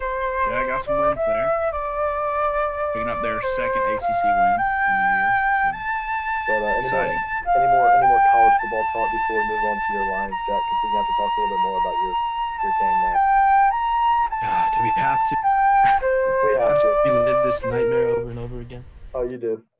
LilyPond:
\new Staff \with { instrumentName = "flute" } { \time 4/4 \tempo 4 = 105 c''4. d''8 e''4 d''4~ | d''2 c''4 f''4 | g''2 a''2~ | a''4 f''4 g''4 a''4~ |
a''2 ais''2~ | ais''2 a''4 g''4 | ais''4 a''2 g''4 | c''4 d''4.~ d''16 c''16 ais'4 | }